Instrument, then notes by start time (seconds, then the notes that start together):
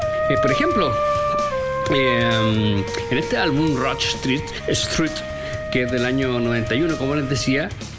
flute
0.00 D#5
0.50 D5
1.50 C5
2.55 A#4
4.56 D#5